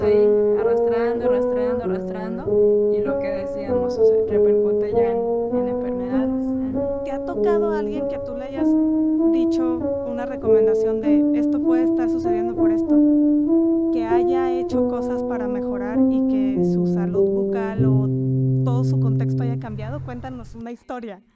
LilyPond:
\new Staff \with { instrumentName = "tuba" } { \time 4/4 \tempo 4 = 98 gis4 ais4 b4 fis4 | gis4 cis'4 b8 a8 gis4 | ais4 b4 c'4 cis'4 | gis4 cis'4 dis'4 e'4 |
cis'4 a4 d'4 e'4 | f'8 e'8 d'4 e'4 f'4 | b2 c'4 f4 | g4 c2. | }